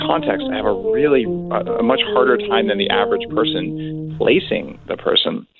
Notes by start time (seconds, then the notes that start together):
0.00 D#4
0.19 D4
0.40 C4
0.62 A#3
0.82 A3
1.24 F3
1.66 A#3
2.05 G#3
2.47 G3
2.89 A#3
3.28 D#3